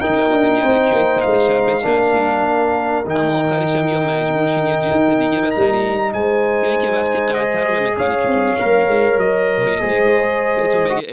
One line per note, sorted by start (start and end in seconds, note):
0.00 0.31 D#4
0.00 1.82 D#4
0.00 0.60 A#4
0.00 1.20 G5
0.31 0.61 D4
0.60 0.92 C4
0.60 1.82 C5
0.92 1.23 A#3
1.20 1.84 G#3
1.20 3.04 F5
1.82 3.05 A#3
1.82 3.04 D4
1.82 6.12 A#4
3.05 4.88 D#3
3.05 7.34 D#4
3.05 5.50 G5
4.91 5.52 D#4
5.50 6.12 G3
5.50 6.11 A#5
6.12 7.96 G#3
6.12 7.96 C5
6.12 7.33 G#5
7.33 8.58 G#4
7.33 7.95 D#5
7.96 8.26 C#4
7.96 9.80 C#5
7.96 9.19 F5
8.26 8.57 C4
8.59 8.86 A#3
8.59 9.80 A#4
8.86 9.17 G#3
9.17 9.78 F#3
9.17 11.00 D#5
9.80 11.00 G#3
9.80 10.87 G#4
9.80 11.00 C5
10.89 11.00 F#4